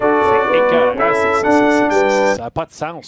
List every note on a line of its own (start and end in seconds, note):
0.00 0.23 D4
0.00 0.96 F#4
0.00 0.46 A4
0.00 0.95 D5
0.24 0.48 C#4
0.46 0.94 B3
0.46 0.94 B4
0.94 1.41 C#4
0.94 1.43 E4
0.94 1.91 A4
0.94 1.43 E5
1.43 2.37 D4
1.43 1.90 D4
1.43 1.89 F#5
1.89 2.37 G3
1.89 2.37 B4
1.89 2.37 G5